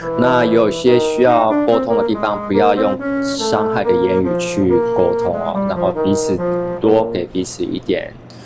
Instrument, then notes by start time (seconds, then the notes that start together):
bassoon
0.00 E3
0.84 D#3
1.25 D#4
1.49 D4
1.70 C4
1.87 A#3
2.13 G#3
2.52 A#3
2.75 C4
2.98 C#4
3.38 A3
3.84 A#3
4.23 F3
4.69 A#3
5.31 G#3
5.52 G3
5.74 F3
5.93 D#3
6.37 F3
6.81 A#2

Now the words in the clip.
那有些需要沟通的地方，不要用伤害的言语去沟通哦，然后彼此多给彼此一点，